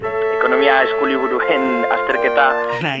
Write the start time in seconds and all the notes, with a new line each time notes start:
0.00 A3 A4 C#5 E5
1.39 F4 C5 F5
2.10 A#3 D5 G5
2.48 A5
2.68 A#5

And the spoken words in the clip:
ekonomia eskuliburuen azterketa, Bai.